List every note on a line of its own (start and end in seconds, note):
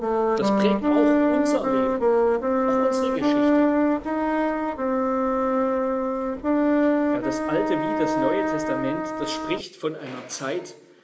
0.00 0.40 A3
0.40 0.80 G3
0.80 1.60 D4
1.62 1.99 C4
1.99 2.39 A#3
2.40 3.19 C4
3.19 3.99 D4
4.04 4.76 D#4
4.76 6.36 C4
6.43 7.20 D4
7.20 9.60 D#4